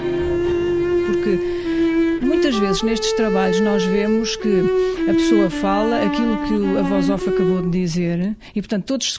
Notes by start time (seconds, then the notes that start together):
0.00 F4
1.64 E4
2.23 F4
2.51 G4
2.78 A4
4.40 F#4
4.97 E4
5.50 D4
6.61 C#4
7.16 F#4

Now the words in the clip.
Porque Muitas vezes nestes trabalhos nós vemos que a pessoa fala aquilo que a voz off acabou de dizer e, portanto, todos se